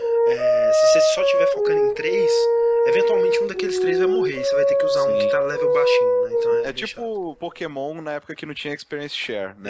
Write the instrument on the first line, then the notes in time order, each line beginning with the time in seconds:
horn
0.00 A#4
0.38 D#5
1.17 C#5
1.54 G#4
1.95 A#4
3.54 F#4
4.34 C#5
5.52 B4
6.30 A#4